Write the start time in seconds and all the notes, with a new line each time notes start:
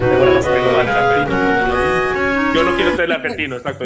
0.00 B2 D#4 F#4 B4
0.21 E4 C#5
0.42 B3 F#4 B4 D#5
0.63 A#3
0.84 G#3 G#4 F5
1.26 F#3 C#4 A#4 F#5
1.61 F#4
1.69 B3 D#5 G#5
2.13 C#4 C#5
2.33 D#4
2.55 F4
2.76 D4 B4